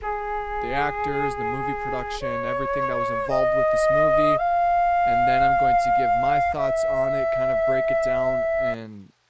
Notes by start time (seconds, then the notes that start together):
0.01 G#4
2.20 C#5
3.29 D#5
4.37 F5
6.56 E5